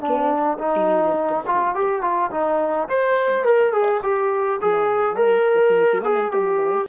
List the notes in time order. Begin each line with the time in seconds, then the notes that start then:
0.00 D4
0.58 D#4
1.46 F4
1.74 G4
2.01 F4
2.31 D#4
2.88 C5
3.44 A#4
3.72 G#4
4.02 G4
4.61 G#4
5.16 A#4
6.04 G#4
6.31 G4